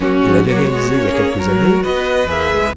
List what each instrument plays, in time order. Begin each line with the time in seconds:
0.00 cello F#3, viola A#3, violin C#4 F#4
0.23 cello F3, viola G#3
0.45 cello F#3, viola A#3, violin F#4 C#5
0.67 cello G#3, viola B3
0.91 cello A#3, viola C#4
1.11 violin G#4
1.34 cello F#3, viola F#4, violin A#4
1.83 cello B3, violin B4 D#5
2.27 cello A#3, viola G#4, violin E5
2.52 cello G#3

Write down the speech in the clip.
Il avait réalisé il y a quelques années euh,